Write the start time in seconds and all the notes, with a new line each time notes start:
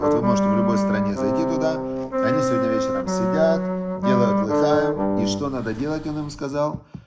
0.00 D3
0.21 G3
1.14 C3
2.10 C4
3.05 F#3
4.01 G3
4.47 D3
4.95 G2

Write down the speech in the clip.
Вот вы можете в любой стране зайти туда. Они сегодня вечером сидят, делают лыхаем. И что надо делать, он им сказал?